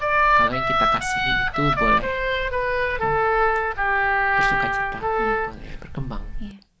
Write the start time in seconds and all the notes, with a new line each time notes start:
0.00 D5
0.51 E5
1.00 F#5
1.53 E5
1.76 D5
2.02 C5
2.51 B4
2.99 A4
3.77 G4
5.01 A4